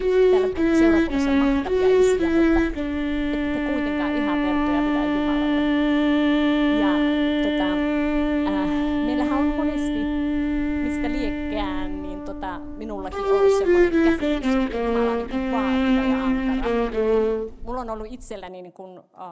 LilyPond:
\new Staff \with { instrumentName = "viola" } { \time 4/4 \tempo 4 = 110 fis'4 e'4 cis'4 fis'4 | e'4 d'2.~ | d'1~ | d'1~ |
d'1~ | d'1 | g'4 f'8 e'8 d'8 c'8 ais4 | c'2~ c'8 ais8 a4 | }